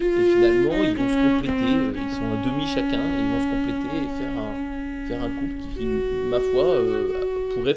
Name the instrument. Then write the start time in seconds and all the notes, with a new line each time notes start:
viola
0.00 F4
0.71 D#4
0.96 C#4
1.45 C4
1.95 C#4
5.76 F#4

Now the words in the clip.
Et finalement, ils vont se compléter. euh, Ils sont un demi chacun et ils vont se compléter et faire un, faire un couple qui, ma foi, euh, pourrait